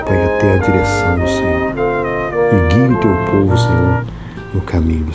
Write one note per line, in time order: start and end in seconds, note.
0.00 0.59 G#3
0.00 0.57 D#4
0.00 0.61 C5
0.00 0.61 G#5
0.59 1.17 A#3
0.59 1.17 D4
0.59 0.87 A#4
0.59 1.16 F5
0.87 1.16 G#4
1.16 1.74 C4
1.16 1.74 D#4
1.16 1.73 G4
1.16 1.74 D#5
1.73 2.31 A3
1.73 2.32 C4
1.73 4.01 F4
1.73 2.03 F5
2.03 2.31 D#5
2.31 2.88 A#3
2.31 2.90 A#3
2.31 2.88 D5
2.88 3.45 F3
2.88 3.46 A3
2.88 3.46 C5
3.46 4.05 A#2
3.46 4.03 D4
3.46 4.06 A#4